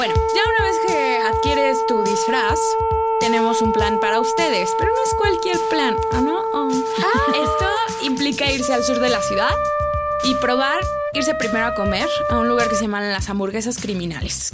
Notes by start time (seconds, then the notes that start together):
0.00 A4
8.58 D5
11.13 D#5
11.98 D5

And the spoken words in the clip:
Bueno, ya una vez que adquieres tu disfraz, tenemos un plan para ustedes, pero no es cualquier plan, ¿ah, ¿no? Oh. Esto implica irse al sur de la ciudad y probar irse primero a comer a un lugar que se llama Las Hamburguesas Criminales,